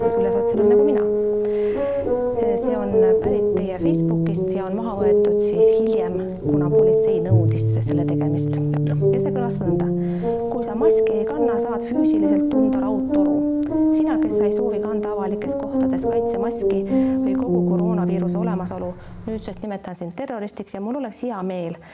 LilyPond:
\new Staff \with { instrumentName = "tuba" } { \time 4/4 \tempo 4 = 103 ais4 gis2 cis'8 b8 | ais8 b8 a8 gis8 fis8 e4 fis8~ | fis8 gis4 a4 fis8 d8 a8~ | a8 a,4 d2 g8~ |
g8 f4 ais4 a4 ais8~ | ais8 dis'8 d'8 c'4 d'4 dis'8~ | dis'8 gis2 cis'8 c'8 ais8~ | ais8 g8 c'4 f2 | }